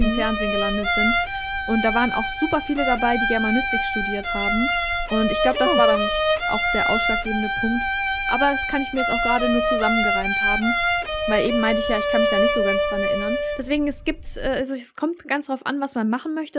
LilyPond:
\new Staff \with { instrumentName = "violin" } { \time 4/4 \tempo 4 = 141 dis''2 f''4 g''4~ | g''2~ g''8 f''8 g''4~ | g''2 f''2 | dis''4 d''4 dis''4 f''4~ |
f''4 g''2.~ | g''4 f''4 dis''4 f''4 | g''4 f''4 dis''4 d''4~ | d''1 | }